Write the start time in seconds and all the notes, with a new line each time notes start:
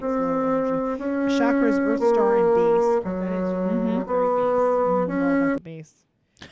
0.00 C4
0.98 C#4
1.99 A#3
3.04 F#3
4.06 B3
5.07 C#4